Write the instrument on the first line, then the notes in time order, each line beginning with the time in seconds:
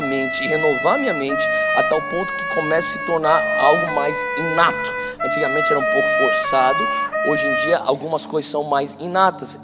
trumpet
0.00 E5
1.28 D#5
1.92 C#5
3.22 D#5
3.87 B4
5.19 E5
5.79 D#5
6.43 C#5
7.11 D#5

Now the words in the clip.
mente renovar minha mente a tal ponto que comece a se tornar algo mais inato. Antigamente era um pouco forçado, hoje em dia algumas coisas são mais inatas.